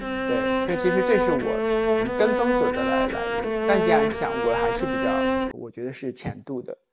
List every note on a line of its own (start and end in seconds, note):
0.00 0.68 C4
0.71 1.39 B3
1.41 2.06 A3
2.06 2.74 B3
2.74 3.08 C4
3.12 3.42 A#3
3.42 4.11 A3
4.12 4.79 A#3
4.79 5.47 C4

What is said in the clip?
对，所以其实这是我嗯跟风所得来的来历。但既然想，我还是比较，我觉得是浅度的，